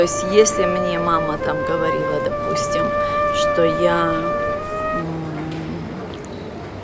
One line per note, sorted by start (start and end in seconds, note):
0.00 1.37 D5
1.39 2.29 C5
2.29 4.56 D5
4.56 5.02 D#5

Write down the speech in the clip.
есть, если мне мама там говорила, допустим, что я